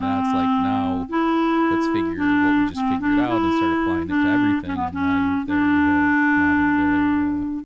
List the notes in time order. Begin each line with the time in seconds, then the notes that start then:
0.00 C4
1.09 E4
2.16 D4
2.73 C4
3.00 D4
3.27 E4
4.07 D4
4.65 C#4
4.75 B3
4.92 C#4
5.46 D4